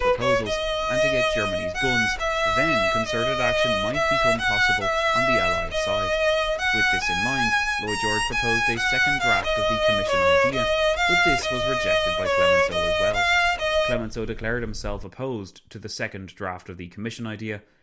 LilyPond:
\new Staff \with { instrumentName = "violin" } { \time 4/4 \tempo 4 = 137 b'8 cis''8 dis''2. | fis''4 e''2 dis''4~ | dis''4 e''4 fis''4 e''4~ | e''4 dis''2 fis''4 |
gis''2 ais''4 gis''4 | fis''4 f''8 dis''4. cis''4 | dis''4 f''4 dis''2 | cis''4 dis''4 f''4 dis''4 | }